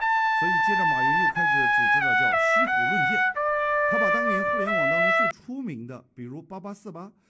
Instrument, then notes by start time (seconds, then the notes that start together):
trumpet
0.00 A5
1.34 G#5
2.01 F#5
2.32 E5
2.66 F#5
3.35 D5
4.66 E5